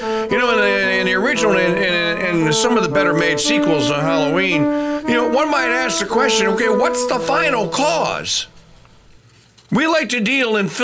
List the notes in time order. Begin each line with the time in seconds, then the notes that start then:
0.00 A3
0.28 B3
0.79 B2
1.33 E3
1.86 G#3
2.39 A3
2.89 D3
3.43 D4
3.95 C#4
4.49 D4
5.02 D#4
5.53 E4
6.08 A3
6.60 B3
7.11 E3